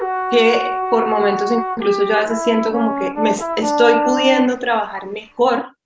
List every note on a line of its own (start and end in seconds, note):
0.00 1.79 F#4
1.81 2.26 G4
2.26 2.71 E4
2.71 3.14 C#4
3.14 3.37 D4
3.39 3.60 E4
3.60 4.49 D4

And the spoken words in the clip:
que por momentos incluso yo a veces siento como que me estoy pudiendo trabajar mejor